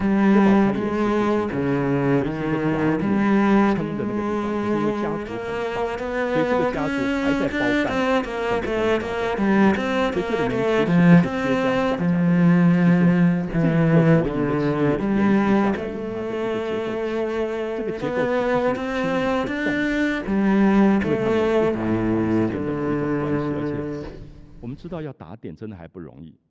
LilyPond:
\new Staff \with { instrumentName = "cello" } { \time 4/4 \tempo 4 = 80 g4 gis4 cis4 dis4 | g4 gis2 ais4 | b4 cis'4 d'8 c'8 ais8 a8 | ais8 g8 c'8 ais8 a8 f8 c'4 |
f2 e4 d4 | g4 a2. | b4 c'4 d'4 g4 | a4 a,4 d2 | }